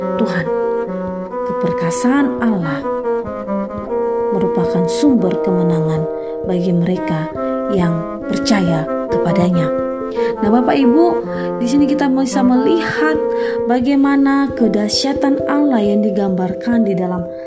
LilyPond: \new Staff \with { instrumentName = "bassoon" } { \time 4/4 \tempo 4 = 139 fis4 ais4 fis4 b4~ | b4 b,4 cis'8 b8 ais8 gis8 | g8 gis8 ais2. | dis1 |
dis'4 c'4 gis4 cis'4~ | cis'8 c'8 ais8 g8 c'4. ais8 | a4 ais4 f2~ | f8 g8 a4 ais2 | }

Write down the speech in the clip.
Tuhan. Keperkasaan Allah merupakan sumber kemenangan bagi mereka yang percaya kepadanya. Nah, Bapak Ibu, di sini kita bisa melihat bagaimana kedahsyatan Allah yang digambarkan di dalam